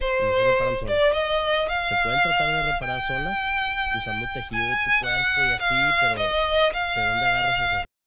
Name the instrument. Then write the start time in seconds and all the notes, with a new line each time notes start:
violin
0.01 C5
0.87 D5
1.12 D#5
1.68 F5
2.81 G5
4.53 G#5
5.03 F#5
5.59 F5
6.17 D#5
6.73 F5